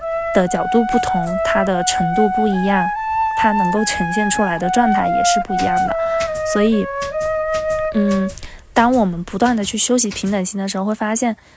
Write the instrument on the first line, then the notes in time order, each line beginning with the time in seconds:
flute
0.00 E5
0.44 F#5
1.26 E5
1.69 F#5
2.53 G#5
2.94 A5
3.75 G#5
4.60 F#5
5.01 F5
5.47 F#5
5.87 E5
6.27 D#5
6.70 C#5
7.11 D#5
7.92 C#5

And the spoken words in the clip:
的角度不同，他的程度不一样。它能够呈现出来的状态也是不一样的，所以，嗯，当我们不断的去修习平等心的时候，会发现